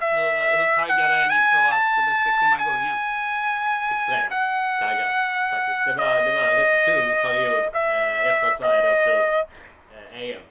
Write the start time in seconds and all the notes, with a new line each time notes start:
0.00 E5
0.88 F#5
1.29 G#5
1.71 A5
2.58 G#5
4.30 F#5
5.98 D#5
7.73 E5
8.61 D#5